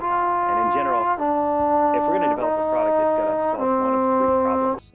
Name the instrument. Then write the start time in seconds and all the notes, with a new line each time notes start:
trombone
0.00 F4
1.18 D4
2.41 D#4
3.57 C4